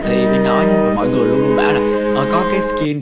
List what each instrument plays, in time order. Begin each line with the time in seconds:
0.00 cello G3, viola D#4, horn A#4, flute D#5
0.96 cello G#3, horn G#4, flute B4
1.90 flute C5